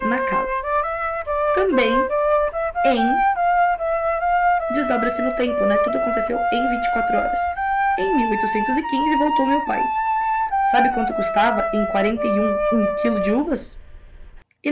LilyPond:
\new Staff \with { instrumentName = "flute" } { \time 4/4 \tempo 4 = 143 c''4. d''8 e''4 d''4 | c''4 d''4 e''8 f''8 g''4 | f''4 e''4 f''4 e''4~ | e''4 d''4 e''4 f''4~ |
f''2 g''4 a''4~ | a''4 ais''2 a''4~ | a''4 g''4 fis''8 e''4.~ | e''4 d''2. | }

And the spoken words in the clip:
na casa. Também em. Desdobra-se no tempo, né? Tudo aconteceu em 24 horas. Em 1815 voltou meu pai. Sabe quanto custava em 41 um quilo de uvas? E